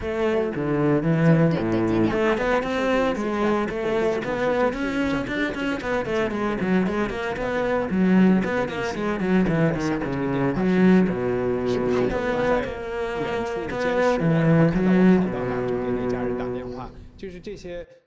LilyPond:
\new Staff \with { instrumentName = "cello" } { \time 4/4 \tempo 4 = 114 a4 d4 e4 a,4 | a8 b8 c'4 gis4 a4 | b4 cis'4 d'8 cis'8 b8 a8 | gis8 fis8 gis8 ais8 b4 fis4 |
b8 ais8 gis8 fis8 e8 dis8 cis4 | fis4 b,2 b4 | ais2 b4 e4 | fis4 b,2. | }